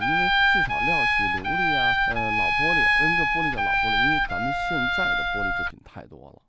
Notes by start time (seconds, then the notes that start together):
0.00 G5
0.69 G#5
1.44 G5
2.15 G#5
3.56 G5
4.29 F5